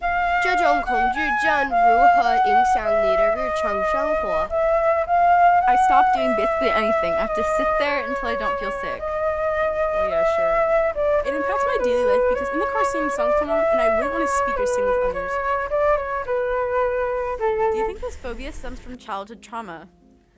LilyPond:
\new Staff \with { instrumentName = "flute" } { \time 4/4 \tempo 4 = 107 f''4. fis''8 gis''4 f''4 | fis''4 e''4 dis''2 | e''4 f''4 fis''4 e''4~ | e''4 dis''4 cis''2 |
dis''2 e''4. d''8 | cis''4 b'4 cis''4. d''8 | e''4 cis''4 b'4 cis''4 | d''8 cis''8 b'2 a'4 | }